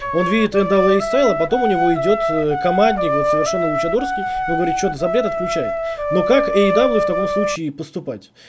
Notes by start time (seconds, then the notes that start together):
0.00 C#5
0.52 D5
0.99 E5
1.49 F#5
1.95 E5
2.48 F#5
2.96 D5
3.45 E5
3.96 F#5
4.98 E5
5.97 D5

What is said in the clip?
Он видит NWA стайл, а потом у него идет э, командник, вот совершенно лучадорский. Он говорит, что-то за бред отключает. Но как AEW в таком случае поступать?